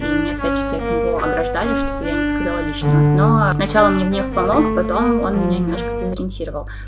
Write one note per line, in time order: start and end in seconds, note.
0.00 0.39 D4
0.39 0.79 C#4
0.79 1.19 A#3
1.21 1.61 B3
1.62 2.02 C#4
2.02 2.82 D4
2.82 3.72 D3
3.74 4.12 D4
4.12 4.32 C4
4.32 4.52 A#3
4.54 4.94 A3
4.94 5.34 A#3
5.34 5.73 F3
5.73 6.13 A#3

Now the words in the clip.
И меня всячески от него ограждали, чтобы я не сказала лишнего. Но сначала мне гнев помог, потом он меня немножко дезориентировал.